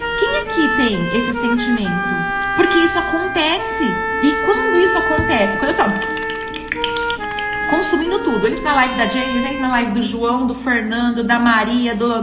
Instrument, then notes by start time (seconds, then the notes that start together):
oboe
0.00 A#4
0.45 A4
0.92 C5
1.34 A#4
1.56 G#4
1.83 G4
3.57 A4
6.74 A#4
7.18 G#4
8.05 A#4
8.51 C5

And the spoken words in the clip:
Quem aqui tem esse sentimento? Porque isso acontece. E quando isso acontece? Quando eu tô consumindo tudo. Entro na live da James, entro na live do João, do Fernando, da Maria, do